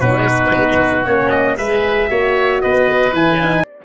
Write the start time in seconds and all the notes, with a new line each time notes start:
0.00 B2 D#4 F#4 B4
0.55 B3
1.05 A#3 C#4 C#5
1.30 D#5
1.56 G#3 G#4 B4 E5
2.08 A#3 F#4 C#5
2.61 B3 B4 D#5
3.12 E3 E4 G#5
3.42 D#4